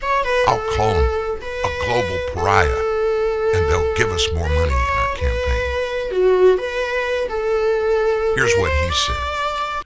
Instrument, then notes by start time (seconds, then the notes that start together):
viola
0.02 C#5
0.24 B4
0.47 A4
1.41 B4
2.36 A4
4.44 B4
4.69 C#5
5.17 B4
6.11 F#4
6.58 B4
7.28 A4
8.42 A#4
8.65 C5
8.88 D5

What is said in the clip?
I'll call them a global pariah, and they'll give us more money in our campaign. Here's what he said